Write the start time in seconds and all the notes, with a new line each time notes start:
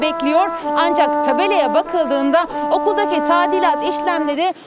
0.00 E4
0.61 D4
1.84 E4
2.51 D4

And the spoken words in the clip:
bekliyor. Ancak tabelaya bakıldığında okuldaki tadilat işlemleri